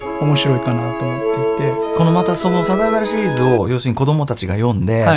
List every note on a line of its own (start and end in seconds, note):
0.00 1.18 C#4
0.00 3.00 E4
0.00 1.18 G#4
0.00 1.79 C#5
1.18 2.38 A3
1.18 2.41 A4
1.82 2.39 D#5
2.39 3.58 G#3
2.39 3.58 B4
2.39 2.99 E5
3.00 3.58 D#4
3.00 3.58 G#5